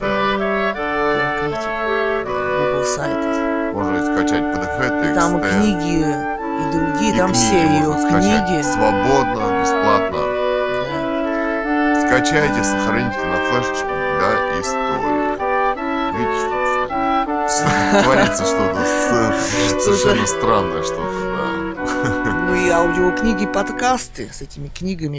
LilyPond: <<
  \new Staff \with { instrumentName = "flute" } { \time 4/4 \tempo 4 = 80 d''8 e''8 fis''4 e''4 d''4 | e''4 fis''2. | g''8 a''4~ a''16 g''8. fis''4 g''8~ | g''8 fis''8 e''8 d''4 e''4 fis''8~ |
fis''8 g''2. a''8~ | a''8 g''8 a''4. g''8 fis''4 | e''4 d''4 b'4 cis''4~ | cis''4 b'2. | }
  \new Staff \with { instrumentName = "oboe" } { \time 4/4 b'8 cis''8 d''4 cis''4 b'4 | a'1~ | a'2.~ a'8 b'8~ | b'8 cis''4 b'4. a'4~ |
a'8 b'4 c''4 d''4 e''8 | a'8 d''8 e''8 cis''8 d''8 e''8 a'4 | b'8 cis''8 fis'4 b'2 | ais'4 fis'2. | }
  \new Staff \with { instrumentName = "clarinet" } { \time 4/4 g'4 a'4. g'8 fis'4 | e'4 d'2.~ | d'8 e'8 d'8 e'4 d'4.~ | d'8 cis'4 fis'4 e'4 d'8~ |
d'4. g'2~ g'8 | fis'8 g'8 e'8 fis'4 e'8 d'4~ | d'8 cis'8 d'8 e'8 fis'4 g'4 | fis'8 e'8 d'2. | }
  \new Staff \with { instrumentName = "bassoon" } { \time 4/4 g4 d4 a4 b4 | cis'4 d'2.~ | d'8 cis'2 d'4 b8~ | b8 ais4 b4 cis'4 d'8~ |
d'8 g4 dis'4 b4 c'8 | d'8 b8 cis'8 a8 b8 cis'8 d'4 | gis8 ais8 b8 cis'8 d'8 b8 e4 | fis4 b,2. | }
>>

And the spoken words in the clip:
Да, Фильм Критик. да. Google сайты. Можно скачать PDF, И текст, там и книги, и другие, и там книги все ее книги. Свободно, бесплатно. Да. Скачайте, сохраните на флешечку для истории. Видите, что-то с нами? Творится что-то совершенно странное что-то, да. Ну и аудиокниги, подкасты с этими книгами